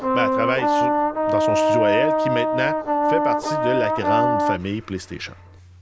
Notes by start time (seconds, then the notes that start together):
0.00 C4
0.60 D4
1.14 D#4
2.85 D4
3.44 D#4
4.01 D4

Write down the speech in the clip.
Ben, elle travaille sur- dans son studio à elle, qui maintenant fait partie de la grande famille PlayStation.